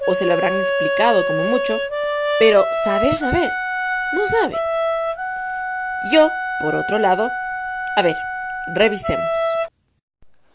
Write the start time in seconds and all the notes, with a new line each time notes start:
0.00 C#5
1.90 D5
2.54 E5
3.19 F#5
4.51 E5
5.15 F#5
9.02 E5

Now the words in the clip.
o se lo habrán explicado como mucho, pero saber, saber, no sabe. Yo, por otro lado, a ver, revisemos.